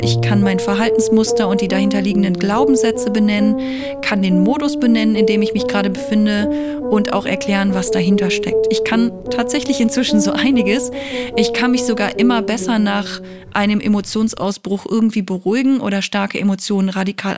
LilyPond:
\new Staff \with { instrumentName = "tuba" } { \time 4/4 \tempo 4 = 143 ais,4 ais4 a4 ais4 | c'4 f4 a4 b4 | c'4 cis'4~ cis'16 d'4.~ d'16~ | d'16 a4 b4 cis'4 d'8.~ |
d'16 b4 cis'4 b8 a8 gis8.~ | gis16 a4 fis8. b4 cis'4 | d'4 b4 cis'8 b8 ais4 | b4 g4 fis2 | }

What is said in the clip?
Ich kann mein Verhaltensmuster und die dahinterliegenden Glaubenssätze benennen, kann den Modus benennen, in dem ich mich gerade befinde und auch erklären, was dahinter steckt. Ich kann tatsächlich inzwischen so einiges. Ich kann mich sogar immer besser nach einem Emotionsausbruch irgendwie beruhigen oder starke Emotionen radikal